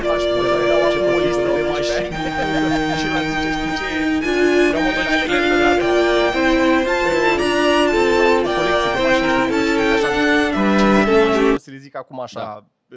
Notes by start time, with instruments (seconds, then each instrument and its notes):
0.00 cello A#3, viola F4, violin D5
1.07 violin A#4
2.10 cello D#3, viola D#4, violin G5
3.70 cello D#4
4.21 cello D4, viola F4, violin G#5
4.72 viola D#4, cello D#4, violin G5
5.26 cello D4, viola F4, violin F5
5.80 cello A#3, violin D5 G5
6.33 cello C4, viola E4, violin C5
6.85 cello F4, viola F4, violin A5
7.13 cello E4
7.37 cello D4, violin D5 A#5
7.87 violin A4 A5
7.94 cello C4
8.44 cello A#3, violin D5 G5
8.94 cello C4, viola E4, violin C5
9.21 violin A#4
9.48 cello C#4, violin A4 A5
9.77 violin G5
10.00 cello D4, viola D4, violin F#5
10.52 cello G3, violin B4 E5
11.05 cello A3, viola C#4, violin A4
11.33 violin G4